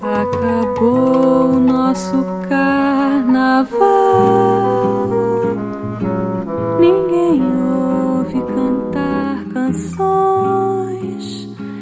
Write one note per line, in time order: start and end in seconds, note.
0.00 0.92 B3
0.92 1.83 E3
1.83 2.75 F#3
2.75 3.68 G#3
3.70 4.61 A#3
4.61 5.07 B3
5.09 5.55 A#3
5.55 6.01 G#3
6.02 6.44 F#3
6.44 7.37 E3
7.37 8.30 F#3
8.32 9.24 B2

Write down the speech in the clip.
Acabou nosso carnaval. Ninguém ouve cantar canções.